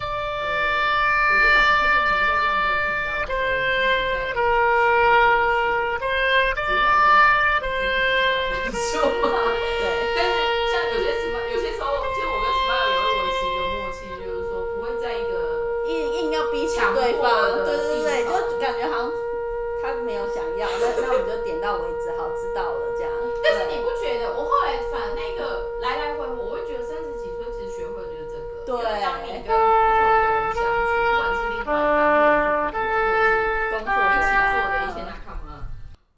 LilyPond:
\new Staff \with { instrumentName = "oboe" } { \time 4/4 \tempo 4 = 55 d''2. c''4 | ais'4. c''8 d''4 c''4 | ais'2. c''4~ | c''4 ais'2.~ |
ais'1~ | ais'1~ | ais'2. a'4 | ais'4 d'4 a'4 g'4 | }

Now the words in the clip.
呃，我在想，我们开中民意在 run 这个频道的时候，我们一直在。想要做一些，举例来说好了，我们前阵子不是偷懒的很凶吗？对。但是像有些什么，有些时候，就是我跟 Smile 也会维持一个默契，就是说不会在一个硬硬要逼抢对方，对对对，就感觉好像。他没有想要，那那我们就点到为止，好知道了这样。但是你不觉得？我后来反那个来来回回，我会觉得三十几岁其实学会就是这个。对。当你跟不同的人相处，不管是另外一半，或者是朋友，或者是工作一起做的一些那干嘛，